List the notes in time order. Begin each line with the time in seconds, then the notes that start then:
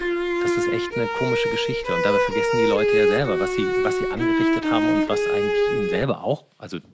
0.00 F4
0.90 A#4
1.84 B4
2.30 A#4
2.75 G#4
3.24 F#4
4.18 E4
4.62 D#4
5.09 G#4